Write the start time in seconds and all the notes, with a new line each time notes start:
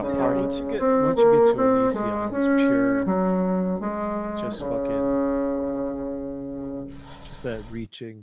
0.00 C#3
0.78 C4
1.15 A#3
1.56 C4
1.93 G#3
2.30 C#4
3.05 F#3
3.79 G#3
4.59 C#3